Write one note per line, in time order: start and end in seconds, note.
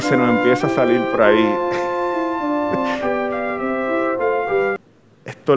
0.00 0.60 D4
0.00 0.59 F4
0.00 0.59 B4
0.00 0.60 F5
0.59 1.21 E4
0.59 1.19 G4
0.59 2.40 C5
0.59 1.19 G5
1.20 2.98 F4
1.20 2.13 F4
1.20 2.98 A5
2.13 2.39 E4
2.39 2.69 D4
2.39 3.59 D5
2.70 3.00 C4
3.00 3.60 B3
3.00 4.17 G4
3.00 3.30 G5
3.31 3.58 F5
3.58 3.87 C4
3.58 4.45 C5
3.58 4.17 E5
3.87 4.17 E4
4.17 4.48 A3
4.17 4.47 F4
4.17 4.76 F5
4.45 4.76 G3
4.45 4.76 G4
4.45 4.75 B4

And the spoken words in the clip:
se nos empieza a salir por ahí. Esto